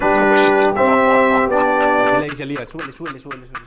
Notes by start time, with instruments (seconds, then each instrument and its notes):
0.00 tuba G3, trombone D4, horn G4, trumpet B4
0.75 trombone C4, tuba C4, trumpet E5
1.47 tuba B3, trombone D4, trumpet D5